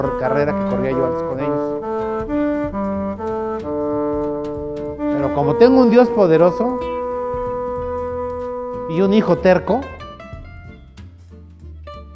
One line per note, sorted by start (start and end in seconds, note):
0.01 0.22 B3
0.22 0.44 A3
0.46 0.88 G3
0.88 1.33 E3
1.38 1.80 D3
1.80 2.26 A3
2.26 2.71 D4
2.71 3.16 G3
3.17 3.61 A3
3.61 4.96 D3
4.96 5.39 D4
5.39 6.29 A#3
6.31 9.46 B3